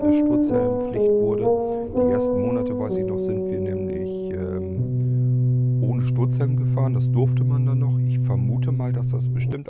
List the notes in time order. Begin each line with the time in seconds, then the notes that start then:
0.00 D4
0.49 B3
0.94 G#3
1.42 A#3
1.94 B3
2.87 F#3
4.76 B2